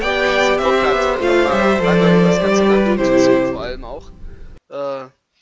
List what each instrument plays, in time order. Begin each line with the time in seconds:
0.00 cello B3, viola G4, violin D5 G5
0.57 cello C4, violin C5 E5
0.90 cello B3
1.19 cello A3, viola F4, violin F5
1.47 cello G3, viola G4, violin E5
1.79 cello F3, viola A4, violin D5
2.39 cello G3, viola G4
2.70 violin B4
2.85 viola F4
2.96 cello C3, viola E4, violin G4 C5